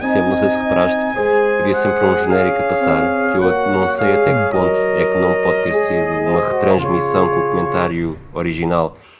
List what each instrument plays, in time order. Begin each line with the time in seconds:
0.00 tuba C4, trombone D#4, horn D#5, trumpet G#5
1.14 tuba G#3, trombone G#4, horn C5
1.72 trumpet F#5
2.28 tuba C#4, horn C#5, trumpet F5
2.79 tuba C4
3.40 tuba A#3, trombone F#4, trumpet F#5
3.97 tuba G#3, trombone G#4, trumpet F5
4.52 tuba F#3, trombone A#4, trumpet D#5
5.66 tuba G#3, trombone G#4
6.25 horn C5
6.51 trombone F#4
6.76 tuba C#3, trombone F4, horn G#4
6.83 trumpet C#5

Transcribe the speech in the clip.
sempre, não sei se reparaste, havia sempre um genérico a passar, que eu não sei até que hum. ponto é que não pode ter sido uma retransmissão com o comentário original,